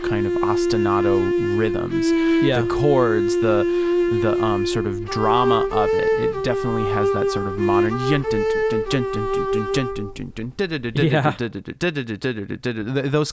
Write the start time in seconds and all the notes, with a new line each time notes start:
0.00 F4
1.90 E4
2.52 F4
5.07 G4
5.70 A4
6.33 G4
7.58 F4
7.89 G4
8.23 A4
8.85 G4